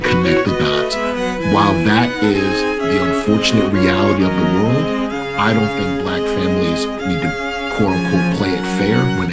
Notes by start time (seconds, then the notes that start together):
0.00 B2 D#4 F#4 B4
0.23 E4 C#5
0.44 B3 F#4 B4 D#5
0.69 A3
0.91 G#3 B3 E5
1.16 F#3 F#5
1.38 E3 E4 G#5
1.87 B3 F#5
2.09 D#4
2.21 A4
2.32 C4 G#4 G#5
2.77 C#4 E5
3.24 G#3 C4 D#5
3.49 F#4
3.70 A#3 C#4 F4 C#5
3.97 G#3
4.19 F#3 A#4 D#5
4.64 G#3 C4 G#4
5.09 C#3 C#4 F5
6.04 G#3 C4 D#5
6.98 C#4 F5
7.87 F3 G#5
8.37 F#3 A#4 F#5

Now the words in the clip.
connect the dots. While that is the unfortunate reality of the world, I don't think Black families need to quote unquote play it fair when